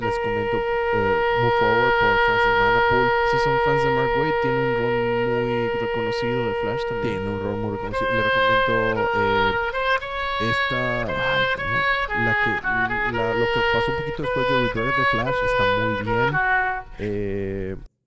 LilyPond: \new Staff \with { instrumentName = "oboe" } { \time 4/4 \tempo 4 = 114 ais'1~ | ais'1~ | ais'1~ | ais'2. c''4~ |
c''4 ais'4. c''8 cis''4~ | cis''4 c''4 cis''4 gis'4 | fis'8 gis'8 ais'2 b'4 | cis''4 b'4. ais'8 fis'4 | }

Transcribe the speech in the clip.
Les comento eh, Move Forward por Francis Manapool. Si son fans de Mark Waid, tiene un ron muy reconocido de Flash también. Tiene un rol muy reconocido. Le recomiendo eh, esta. Ay, ¿cómo? La que. La, lo que pasó un poquito después de Rebirth de Flash está muy bien. Eh,